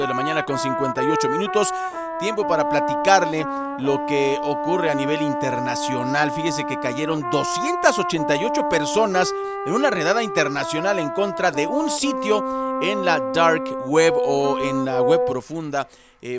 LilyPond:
\new Staff \with { instrumentName = "trombone" } { \time 4/4 \tempo 4 = 125 fis'4 e'4 a'4 fis'4 | e'4 d'2 cis'4 | d'1~ | d'2. f'4~ |
f'4 d'2 g'4~ | g'2 e'2 | d'4 c'2.~ | c'4 b4 c'4 b4 | }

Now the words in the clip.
de la mañana con 58 minutos. Tiempo para platicarle lo que ocurre a nivel internacional. Fíjese que cayeron 288 personas en una redada internacional en contra de un sitio en la dark web o en la web profunda eh,